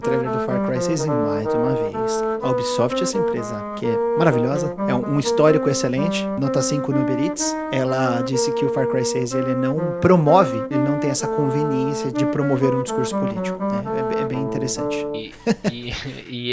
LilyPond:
\new Staff \with { instrumentName = "bassoon" } { \time 4/4 \tempo 4 = 126 ais8 a8 g8 f8 dis16 d8. dis4 | a4 b4 c'8 ais8 gis4 | ais4 dis8 f8 g8 gis8 ais8 c'8~ | c'8 g4 c'4 d'4 dis'8~ |
dis'8 c'4 ais2 c'8~ | c'8 f4 c'4 d'4 a8~ | a4. d'8 cis'8 b8 a8 g8 | fis8 g8 a4 a,4 d4 | }